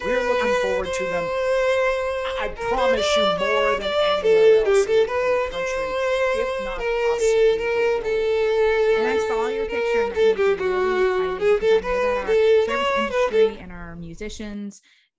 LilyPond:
\new Staff \with { instrumentName = "violin" } { \time 4/4 \tempo 4 = 142 b'2 c''2~ | c''2 ais'8 c''8 d''4 | cis''4 d''4 a'4 g'8 a'8 | b'4 c''2. |
ais'4 a'4 ais'4 a'4~ | a'2. ais'4 | a'8 g'8 fis'2 gis'8 a'8 | b'4 a'4 cis''4 b'8 a'8 | }